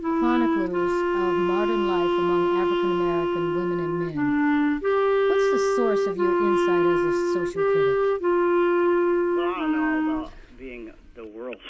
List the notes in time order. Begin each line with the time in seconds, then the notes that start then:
0.00 E4
0.70 F4
4.12 D4
4.81 G4
6.16 F4
7.53 G4
8.20 F4
9.54 D#4